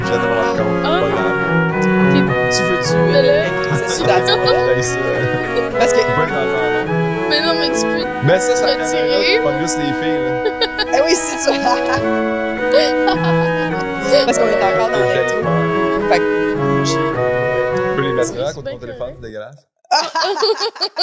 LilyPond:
<<
  \new Staff \with { instrumentName = "trumpet" } { \time 4/4 \tempo 4 = 105 fis'4 gis'4 ais'4 b'4 | dis''4 cis''2 dis''4~ | dis''2 e''4 fis''4 | gis''2 fis''2~ |
fis''2. gis''4~ | gis''4 fis''2 gis''4 | fis''4 e''4 dis''4 cis''4 | b'4 cis''4 dis''4 cis''4 | }
  \new Staff \with { instrumentName = "horn" } { \time 4/4 cis'2 fis'2~ | fis'4 gis'4 fis'2~ | fis'2 b'4 a'4 | gis'8 a'8 b'2.~ |
b'1 | cis''2 b'2 | ais'8 c''8 cis''4 b'8 ais'8 gis'4~ | gis'4. ais'8 b'4. ais'8 | }
  \new Staff \with { instrumentName = "cello" } { \time 4/4 ais4 cis'2 fis4 | b2 ais4 b4~ | b8 cis'8 dis'8 cis'8 b4 cis'8 dis'8 | e'2 dis'2~ |
dis'2. e'4~ | e'2 dis'4 e'8 dis'8 | cis'4 fis'2 e'4 | dis'4 e'4 fis'4.~ fis'16 e'16 | }
  \new Staff \with { instrumentName = "double bass" } { \time 4/4 fis4 f4 fis8 e8 dis8 cis8 | b,4 e4 fis4 b,4~ | b,4 b8 ais8 gis4 fis4 | e8 fis8 gis8 a8 b2~ |
b2. e'8 dis'8 | cis'8 b8 a4 b4 e4 | fis8 gis8 ais4 b4 e8 fis8 | gis4 cis4 b,4 fis4 | }
>>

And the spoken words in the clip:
Je viens de me rendre compte. C'est Ah! pas grave. T'es- Tu veux-tu euh, Mais régler cette situation-là? Parce que, peux pas les enlever en ondes. Là. Mais non, mais tu peux. Mets ça sur la caméra qui pogne juste les filles. Là. eh oui, si tu. Parce qu'on est encore dans l'intro. faire. Ouais. Fait que moi, j'ai pas. euh, Je peux les mettre Oui, là c'est bien ton téléphone, c'est dégueulasse.